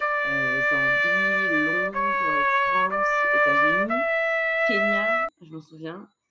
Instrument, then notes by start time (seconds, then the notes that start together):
trumpet
0.00 D5
1.94 C#5
2.90 D5
3.89 E5